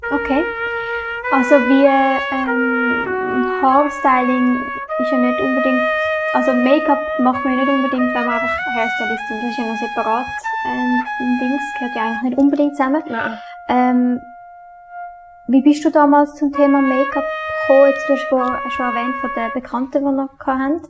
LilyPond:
\new Staff \with { instrumentName = "trumpet" } { \time 4/4 \tempo 4 = 98 ais'2 b'4 cis''4 | ais'4 fis'4 cis''2 | dis''1 | cis''4 dis''8 e''8 fis''4 gis''4~ |
gis''4 a''4 gis''2 | f''1~ | f''2. cis''4 | dis''2 cis''2 | }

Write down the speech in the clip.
Okay. Also wie ähm, Haarstyling ist ja nicht unbedingt, also Make-up macht man ja nicht unbedingt, wenn man einfach Hairstylistin ist. Das ist ja noch separat äh, ein Dings, gehört ja eigentlich nicht unbedingt zusammen. Nein. Ähm, wie bist du damals zum Thema Make-up gekommen? Jetzt, du hast vor, schon erwähnt von den Bekannten, die wir hatten.